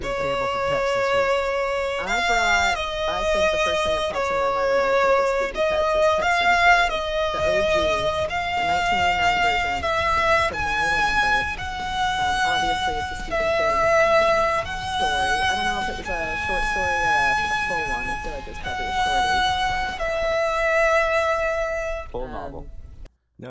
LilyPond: \new Staff \with { instrumentName = "violin" } { \time 4/4 \tempo 4 = 87 cis''2. f''4 | dis''2 cis''2 | dis''4 f''4 dis''2 | f''2~ f''16 e''4 gis''8.~ |
gis''8. fis''2~ fis''8 e''8.~ | e''4~ e''16 fis''2 gis''8.~ | gis''2. fis''4~ | fis''4 e''2. | }